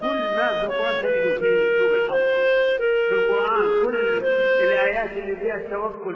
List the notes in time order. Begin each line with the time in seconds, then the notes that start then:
0.00 D#5
0.68 C#5
1.03 B4
1.39 A#4
2.10 C5
2.79 A#4
3.51 G#4
3.89 A#4
4.21 C5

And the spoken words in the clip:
كل ما في القرآن تجده في أسلوب الحظ في القرآن كل الآيات اللي فيها التوكل